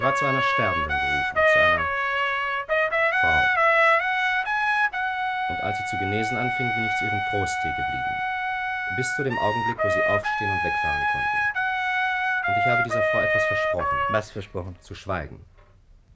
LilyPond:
\new Staff \with { instrumentName = "trumpet" } { \time 4/4 \tempo 4 = 135 cis''2 fis''4 dis''4 | cis''2 dis''8 e''8 fis''4 | e''4 fis''4 gis''4 fis''4~ | fis''1~ |
fis''1~ | fis''4 ais''4 dis''4 gis''4~ | gis''2 fis''2 | f''4 dis''2 cis''4 | }